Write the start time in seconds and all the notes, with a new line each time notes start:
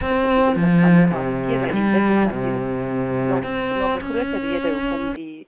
0.01 C4
0.56 F3
1.11 C3
1.72 G3
2.30 C3
3.43 C4
4.01 C#4